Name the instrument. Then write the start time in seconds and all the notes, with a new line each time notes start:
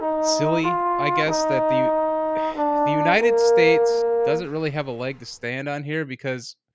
trombone
0.00 D#4
0.63 F4
1.29 D#4
2.55 D4
3.17 A#3